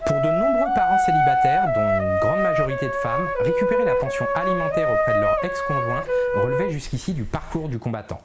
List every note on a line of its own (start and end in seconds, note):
0.00 0.65 E5
0.65 1.66 F#5
1.66 1.99 E5
1.99 2.67 D#5
2.68 3.35 C#5
3.35 4.03 B4
4.04 4.71 C#5
4.71 5.37 D#5
5.37 6.05 C#5
6.06 6.74 B4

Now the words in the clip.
Pour de nombreux parents célibataires, dont une grande majorité de femmes, récupérer la pension alimentaire auprès de leur ex-conjoint relevait jusqu'ici du parcours du combattant.